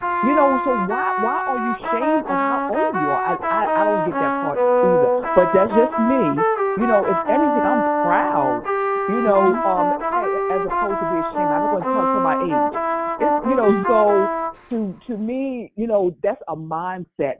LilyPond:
\new Staff \with { instrumentName = "trombone" } { \time 4/4 \tempo 4 = 132 f'2 fis'2 | e'8 dis'8 cis'4 dis'8 fis'4 e'8 | dis'4 cis'4 b4. e'8~ | e'8 dis'8 e'4 a'8 g'8 fis'8 e'8 |
d'2. g'4~ | g'8 f'8 e'8 d'8 e'16 f'16 g'4 f'8 | e'4 d'4 c'4. d'8 | e'4 d'8 c'8 g'8 f'8 e'4 | }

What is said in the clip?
You know, so why why are you ashamed of how old you are? I, I I don't get that part either. But that's just me. You know, if anything, I'm proud. You know, mm-hmm. um, as opposed to be ashamed. I'm not going to tell tell my age. It's you know, mm-hmm. so to to me, you know, that's a mindset.